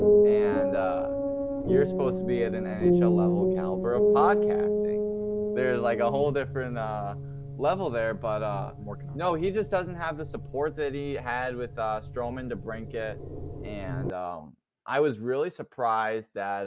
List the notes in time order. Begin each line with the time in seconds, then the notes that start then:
0.00 G#3
0.51 C#4
1.67 F#3
2.81 F3
3.37 F#3
3.94 G#3
6.20 C#3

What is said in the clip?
and uh, you're supposed to be at an NHL level caliber of podcasting. There's like a whole different uh, level there, but uh, I'm working on no, he just doesn't have the support that he had with uh, Stroman DeBrincat, and um, I was really surprised that.